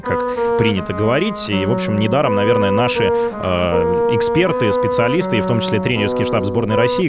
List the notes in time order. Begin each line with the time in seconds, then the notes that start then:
0.03 B3
0.35 A#3
0.75 G#3
1.50 F#3
2.21 B3
2.94 A#3
3.30 G#3
3.70 A#3
4.44 B3
5.18 F#3
5.92 B2
6.68 B3